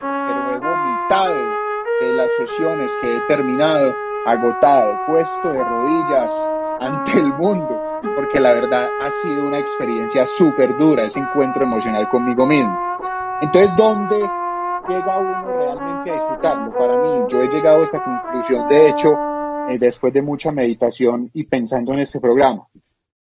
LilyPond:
\new Staff \with { instrumentName = "trombone" } { \time 4/4 \tempo 4 = 97 cis'4 f'4 gis'4 ais'4 | gis'2. fis'4~ | fis'4 f'4 dis'4 cis'4 | dis'4 gis'2.~ |
gis'2 fis'2 | f'4 fis'2 f'4 | fis'4 b8 cis'8 dis'8 cis'8 b4 | gis'4 fis'8 e'8 d'2 | }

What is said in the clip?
pero he vomitado de las sesiones que he terminado agotado, puesto de rodillas ante el mundo, porque la verdad ha sido una experiencia súper dura, ese encuentro emocional conmigo mismo. Entonces, ¿dónde llega uno realmente a disfrutarlo? Para mí, yo he llegado a esta conclusión, de hecho, eh, después de mucha meditación y pensando en este programa.